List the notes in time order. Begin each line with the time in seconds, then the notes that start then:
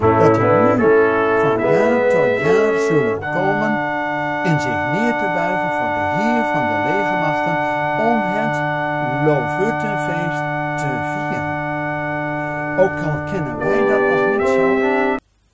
0.00 A2 A3 C#4 E4
0.40 B3 D4
0.77 A3 C#4 E4 A4
1.58 G#3 B3 E5
2.01 B4
2.40 A3 C#4 A4
3.17 D3 D4 F#5
13.59 B3 G4 D5
14.38 C4 E5
14.80 D4